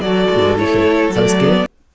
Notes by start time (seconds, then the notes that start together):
0.00 F#3 F#4 A4 D5
0.30 G#3
0.58 A3 E4 C#5
1.08 F#3 A3
1.15 D5
1.41 B3